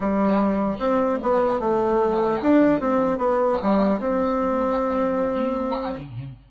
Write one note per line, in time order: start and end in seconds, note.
0.00 0.78 G3
0.78 1.18 C4
1.22 1.59 B3
1.59 2.39 A3
2.42 2.80 D4
2.80 3.17 C4
3.17 3.57 B3
3.62 3.99 G3
3.99 5.99 C4